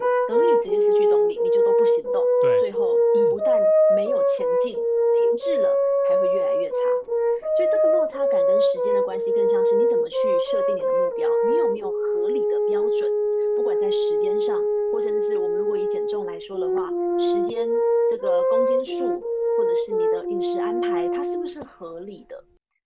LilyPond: \new Staff \with { instrumentName = "horn" } { \time 4/4 \tempo 4 = 89 b'8 ais'8 gis'4 ais'4 b'4 | ais'4 dis''4 cis''8 b'8 ais'4 | cis''2 b'8 ais'8 dis''4 | cis''4 b'8 ais'4. c''8 cis''8 |
c''8 ais'4 gis'2~ gis'8~ | gis'1~ | gis'8 fis'8 f'4 ais'4 c''4 | f'8 ais'4 a'8 f'2 | }